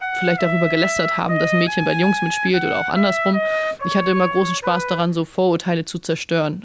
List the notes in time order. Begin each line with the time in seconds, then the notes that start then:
0.00 F#5
0.38 E5
1.28 D#5
1.66 G#5
2.52 F#5
2.94 E5
3.33 D#5
3.79 C#5
4.62 B4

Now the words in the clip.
vielleicht darüber gelästert haben, dass ein Mädchen bei Jungs mitspielt oder auch andersrum. Ich hatte immer großen Spaß daran, so Vorurteile zu zerstören.